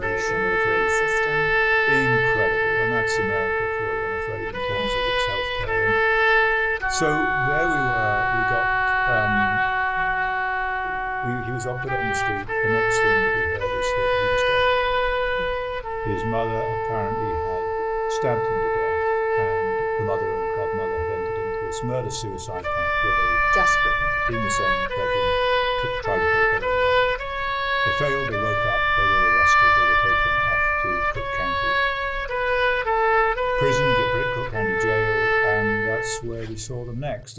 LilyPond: \new Staff \with { instrumentName = "oboe" } { \time 4/4 \tempo 4 = 53 a'1 | b'4 a'4 fis'2~ | fis'2~ fis'8 g'8 a'4 | b'2 a'2~ |
a'1 | d''4. cis''8 b'4 a'8 b'8 | cis''4 d''2~ d''8 cis''8~ | cis''8 b'8 a'8 b'4 a'4. | }